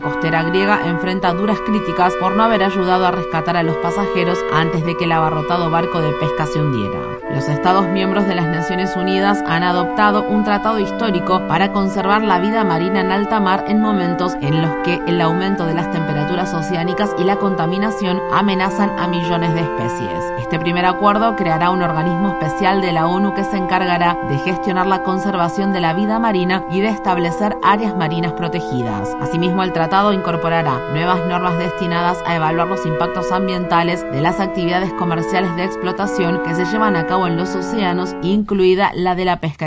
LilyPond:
<<
  \new Staff \with { instrumentName = "flute" } { \time 4/4 \tempo 4 = 50 b'4 d''2 e''4 | d''2 e''4 fis''4~ | fis''4 e''2 fis''4 | g''2. a''4~ |
a''4 g''2.~ | g''2. fis''4~ | fis''4 e''2 dis''4 | e''4 cis''4 b'4 a'4 | }
  \new Staff \with { instrumentName = "oboe" } { \time 4/4 fis'4 b'2 cis''4 | b'2 a'2 | b'2 a'2 | g'8 a'8 b'4 c''2~ |
c''1~ | c''1 | b'1~ | b'4 a'4 fis'2 | }
  \new Staff \with { instrumentName = "clarinet" } { \time 4/4 d'4 fis'2 g'4 | fis'2 e'4 d'4~ | d'2 cis'4 d'4~ | d'2 g'4. f'16 e'16 |
f'4 e'2.~ | e'1 | dis'4 gis'2 fis'4 | e'2 d'4 cis'4 | }
  \new Staff \with { instrumentName = "bassoon" } { \time 4/4 b2. ais4 | b2 cis'4 d'4 | b4 g4 a4 d'8 c'8 | b8 a8 g4 e4 f8 g8 |
a8 f8 c'2.~ | c'2~ c'8 b8 a4 | b4 e2 b4 | gis4 a4 b4 fis4 | }
>>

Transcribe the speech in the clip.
Costera griega enfrenta duras críticas por no haber ayudado a rescatar a los pasajeros antes de que el abarrotado barco de pesca se hundiera. Los Estados miembros de las Naciones Unidas han adoptado un tratado histórico para conservar la vida marina en alta mar en momentos en los que el aumento de las temperaturas oceánicas y la contaminación amenazan a millones de especies. Este primer acuerdo creará un organismo especial de la ONU que se encargará de gestionar la conservación de la vida marina y de establecer áreas marinas protegidas. Asimismo, el tratado incorporará nuevas normas destinadas a evaluar los impactos ambientales de las actividades comerciales de explotación que se llevan a cabo en los océanos, incluida la de la pesca